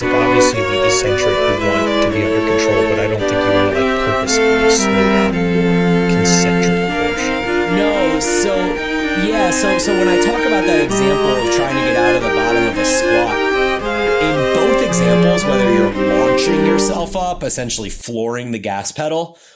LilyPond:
<<
  \new Staff \with { instrumentName = "violin" } { \time 4/4 \tempo 4 = 113 b'4 cis''4 d''4 e''8 d''8 | cis''2 d''4 e''4 | f''4 e''4 f''2~ | f''1~ |
f''8 g''4 gis''4 ais''4 g''8 | gis''8 ais''4. gis''4 g''4 | gis''4 g''4 f''4 dis''8 d''8~ | d''2 c''4 ais'4 | }
  \new Staff \with { instrumentName = "violin" } { \time 4/4 fis'4 cis''4 b'2 | a'2 g'2 | a'4 ais'4 a'2~ | a'4 ais'2.~ |
ais'4. c''4 ais'4.~ | ais'8 dis''4 d''8 c''4 ais'4 | c''4 ais'8 dis''8 c''2~ | c''4 b'4 g'2 | }
  \new Staff \with { instrumentName = "viola" } { \time 4/4 d'4 fis'2 e'4~ | e'2 d'4 c'4~ | c'1~ | c'4 d'8 dis'8 f'8 d'8 dis'8 f'8 |
d'8 dis'2 f'4 dis'8 | f'8 g'4 f'8 dis'8 f'8 g'8 f'8 | dis'8 f'8 g'4 gis'4 g'4 | gis'4 g'8 f'8 dis'4 d'4 | }
  \new Staff \with { instrumentName = "cello" } { \time 4/4 b4 ais4 b8 a8 gis4 | a2 b4 c'4 | a4 g4 f2~ | f4 ais8 c'8 d'8 ais8 c'8 d'8 |
ais8 dis'8 d'8 c'4 d'4 dis'8~ | dis'8 g8 gis8 ais8 c'8 d'8 dis'8 cis'8 | c'8 d'8 dis'8 c'8 gis8 ais8 c'4 | f4 g4 c'4 g4 | }
>>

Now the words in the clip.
Like obviously the eccentric we want to be under control, but I don't think you want to like purposefully slow down your concentric portion. No, so yeah, so so when I talk about that example of trying to get out of the bottom of a squat, in both examples, whether you're launching yourself up, essentially flooring the gas pedal,